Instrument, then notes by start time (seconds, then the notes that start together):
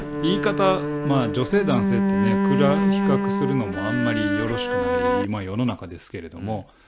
cello
0.00 D3
1.50 G3
3.73 D4
4.50 B3